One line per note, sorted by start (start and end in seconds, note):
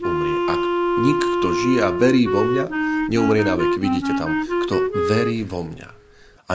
0.00 2.22 F4
2.22 2.66 F#4
2.67 3.11 D#4
3.12 3.34 C#4
3.35 3.56 D#4
3.56 3.78 F4
3.79 3.99 C4
3.99 4.21 C#4
4.22 4.44 D#4
4.47 4.68 F4
4.68 4.89 F#4
4.89 5.34 G#4